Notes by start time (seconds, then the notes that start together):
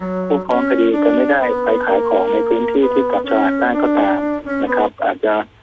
0.00 F#3
0.48 C#4
0.92 D4
1.39 B3
1.86 A#3
2.80 B3
3.23 C#4
3.72 D4
4.45 C#4
4.65 B3